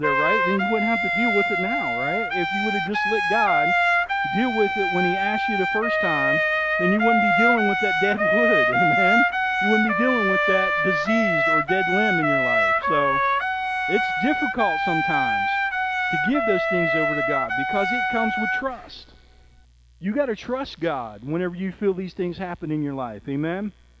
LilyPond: \new Staff \with { instrumentName = "trumpet" } { \time 4/4 \tempo 4 = 103 c''4 f''2. | g''4 gis''4 f''4 g''4~ | g''2 dis''2 | f''4 fis''4 dis''4 f''4 |
fis''4 d''2 e''4 | fis''4 e''4 cis''4 fis''4~ | fis''4 g''2 fis''4 | e''2 fis''2 | }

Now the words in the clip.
there, right? Then you wouldn't have to deal with it now, right? If you would have just let God deal with it when He asked you the first time, then you wouldn't be dealing with that dead wood, amen? You wouldn't be dealing with that diseased or dead limb in your life. So it's difficult sometimes to give those things over to God because it comes with trust. You got to trust God whenever you feel these things happen in your life, amen?